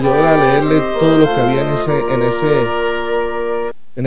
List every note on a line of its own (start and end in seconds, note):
0.00 0.62 B3
0.00 1.24 G4
0.00 0.60 D5
0.00 0.65 G5
0.60 0.93 C4
0.60 1.84 C5
0.60 1.23 D#5
0.93 1.24 A#3
1.23 1.85 A3
1.23 3.72 F4
1.23 1.54 F5
1.57 1.86 D#5
1.86 3.72 A#3
1.86 3.72 A#4
1.86 3.72 D5